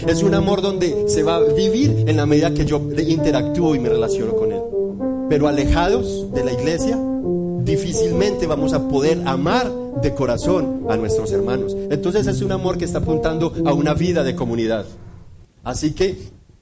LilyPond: \new Staff \with { instrumentName = "tuba" } { \time 4/4 \tempo 4 = 133 e4 fis4 gis4 a4 | a,4 d2 d'4 | ais8 a8 g8 a8 ais8 g8 c'4 | d'4 g4 b4 c'4 |
f4 g8 a8 b4 c'4 | f4 b4 cis'4 d'8 c'8 | ais8 a8 g2 c4 | f4 ais4 e4 f4 | }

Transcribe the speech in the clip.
Es un amor donde se va a vivir en la medida que yo interactúo y me relaciono con él. Pero alejados de la iglesia, difícilmente vamos a poder amar de corazón a nuestros hermanos. Entonces es un amor que está apuntando a una vida de comunidad. Así que